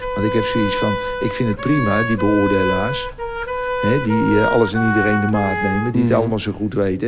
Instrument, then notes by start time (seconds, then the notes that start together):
oboe
0.00 B4
1.57 C#5
2.17 B4
3.18 A#4
3.46 B4
4.08 A#4
4.73 F#4
5.32 G#4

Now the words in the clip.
Want ik heb zoiets van, ik vind het prima, die beoordelaars... Hè, die eh, alles en iedereen de maat nemen, die Mhm. het allemaal zo goed weten...